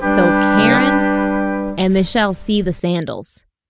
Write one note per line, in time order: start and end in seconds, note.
0.00 1.80 G3
0.00 1.77 D4
0.00 1.76 G4
0.00 1.76 B4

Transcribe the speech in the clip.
So Karen and Michelle see the sandals.